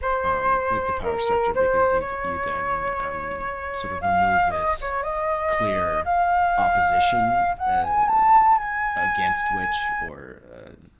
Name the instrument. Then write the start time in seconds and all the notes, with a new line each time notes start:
flute
0.01 C5
1.03 A#4
1.54 C5
2.00 C#5
4.01 F5
4.50 D#5
4.81 C#5
5.03 D#5
6.04 F5
7.57 F#5
7.83 G#5
8.08 A5
8.58 G#5